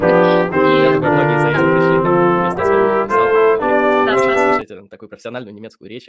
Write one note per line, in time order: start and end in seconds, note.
0.00 0.50 F3
0.00 0.47 B3
0.00 0.50 D4
0.00 0.51 G4
0.50 1.02 D#3
0.50 1.01 C4
0.50 1.03 G4
0.50 1.02 C5
1.01 1.53 D3
1.01 1.53 D4
1.01 1.54 F4
1.01 2.04 A#4
1.53 2.03 E3
1.53 2.55 C4
1.53 2.06 G4
2.03 2.54 F3
2.03 2.56 F4
2.03 2.55 A4
2.56 3.09 G3
2.56 3.09 E4
2.56 3.08 G4
2.56 3.07 A#4
3.08 3.61 A3
3.08 3.34 F4
3.08 3.59 A4
3.08 3.60 C5
3.34 3.58 E4
3.58 4.10 B3
3.58 4.10 D4
3.58 4.62 G4
3.58 4.11 D5
4.10 4.34 C4
4.10 4.62 E5
4.34 4.59 B3
4.34 4.60 D4